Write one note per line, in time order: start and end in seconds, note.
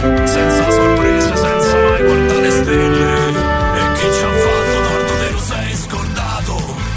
0.00 0.32 C4
0.00 0.33 C4
0.00 0.66 G4
0.00 1.33 E5
0.32 0.65 B3
0.32 0.65 D4
0.65 0.99 A3
0.65 1.32 E4
0.65 0.97 C5
0.97 1.32 G3
0.97 1.30 B4
1.32 1.98 F#3
1.32 1.97 A3
1.32 1.98 A4
1.32 1.65 D5
1.65 1.98 C5
1.97 2.65 G3
1.97 2.31 B3
1.97 2.65 G4
1.97 2.64 B4
2.33 2.66 C4
2.65 3.32 D3
2.65 4.00 D4
2.65 3.32 F#4
2.65 3.32 A4
3.32 3.99 F#3
3.32 3.97 A4
3.32 5.32 D5
3.97 4.32 G3
3.97 5.32 G4
3.97 5.31 B4
4.32 4.64 A3
4.64 5.31 B3